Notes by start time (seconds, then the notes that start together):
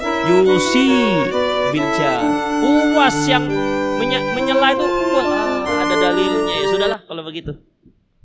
0.00 C#4 E4 A#4 E5
0.45 D4 F#4 B4 F#5
0.64 E4
0.84 F#4 A#4 C#5
1.31 B3 B4 D5
1.74 C#4 E4 A4 E5
2.18 D4 F#5
3.05 D3
3.46 G3 G5
3.53 B4
4.35 C4 E4 C5
4.76 F4 A5
4.98 E4
5.23 D4 D5
5.43 C4
5.65 A#3 D4 C6
5.92 A3
6.10 G3 A#5
6.30 A3
6.53 G3 G4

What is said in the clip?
yusi biljar. Puas yang menyela itu puas. Ah, ada dalilnya ya. Sudahlah kalau begitu.